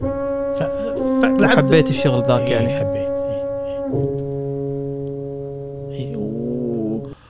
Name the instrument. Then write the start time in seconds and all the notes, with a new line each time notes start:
tuba
0.01 C#4
0.97 C4
1.95 C#4
3.93 C#3